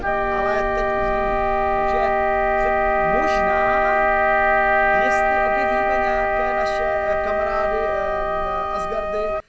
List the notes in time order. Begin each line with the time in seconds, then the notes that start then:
0.00 D#3 A#3 G4 D#5